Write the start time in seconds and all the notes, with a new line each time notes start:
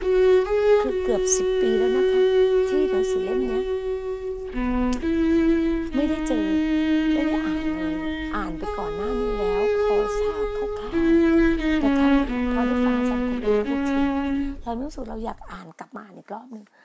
0.01 F#4
0.45 G#4
0.89 F#4
4.53 B3
5.02 E4
5.90 D#4
8.63 G#4
10.92 E4
11.58 D#4
11.80 C#4
12.28 B3
13.42 G#3
13.64 C#4